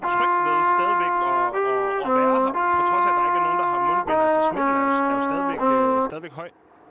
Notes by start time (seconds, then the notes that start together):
0.02 F4
1.53 G4
2.04 C4
2.54 F4
4.08 D#4
4.55 C#4
5.59 C4